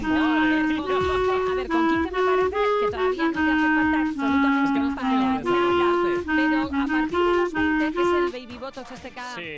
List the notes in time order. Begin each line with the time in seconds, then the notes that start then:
0.01 D#4
0.83 F#4
1.66 E4
2.10 F#4
2.51 G#4
2.94 F#4
3.15 E4
3.33 D#4
4.14 C#4
4.99 C4
5.43 F4
6.24 D#4
6.69 C#4
6.86 D#4
7.10 F4
7.51 D#4
7.92 F4